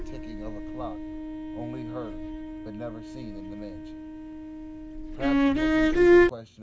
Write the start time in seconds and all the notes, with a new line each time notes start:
0.00 D#4
5.21 C#4
5.55 D#4
5.95 F4